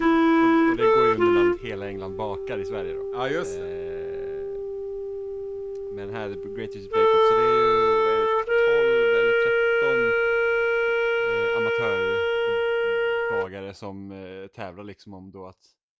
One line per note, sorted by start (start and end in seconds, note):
0.00 0.76 E4
0.78 1.16 A4
1.17 1.55 F4
1.55 6.90 G4
6.90 8.44 A4
8.46 13.46 A#4